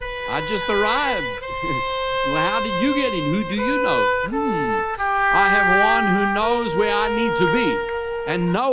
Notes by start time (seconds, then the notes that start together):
0.01 B4
1.41 C5
3.57 B4
4.31 A4
4.97 G4
6.41 A#4